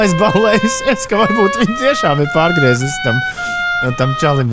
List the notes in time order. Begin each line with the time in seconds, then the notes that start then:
0.00 C5
1.11 C#5
1.65 D#5
2.23 F5
2.79 F#5
3.36 F5
3.88 D#5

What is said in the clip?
aizballējusies, ka varbūt viņa tiešām ir pārgriezusi tam, tam čalim